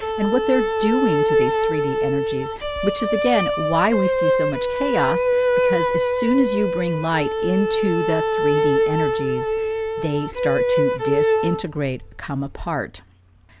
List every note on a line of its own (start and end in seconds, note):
0.00 2.58 A4
2.60 3.89 D5
3.90 4.53 C5
4.53 7.10 B4
7.10 10.32 A4
10.35 10.98 B4
10.98 11.62 A4